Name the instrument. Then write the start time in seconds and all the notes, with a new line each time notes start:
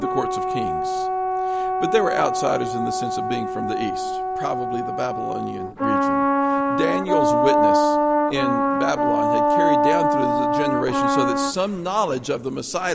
trombone
0.00 F#4
5.78 C#4
7.06 D4
8.33 C#4
8.94 D4
10.90 C#4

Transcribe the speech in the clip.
the courts of kings. But they were outsiders in the sense of being from the east, probably the Babylonian region. Daniel's witness in Babylon had carried down through the generations so that some knowledge of the Messiah